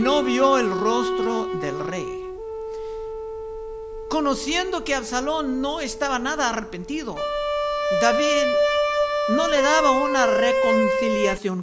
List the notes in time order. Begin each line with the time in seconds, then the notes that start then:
0.00 F#4
2.37 A4
7.16 D5
9.55 C5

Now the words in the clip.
no vio el rostro del rey. Conociendo que Absalón no estaba nada arrepentido, David no le daba una reconciliación